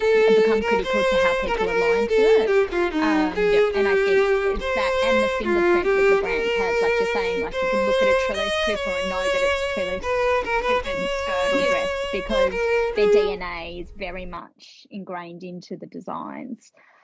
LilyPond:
\new Staff \with { instrumentName = "violin" } { \time 4/4 \tempo 4 = 144 a'4. ais'8 c''4. ais'16 a'16 | ais'4 a'4 g'8 f'8 dis'4 | gis'4 g'2 c''4~ | c''4 f'4 g'4 ais'4~ |
ais'2 c''2 | dis''4 cis''2. | b'4 ais'8 b'8 cis''2~ | cis''4. c''8 ais'4 gis'4 | }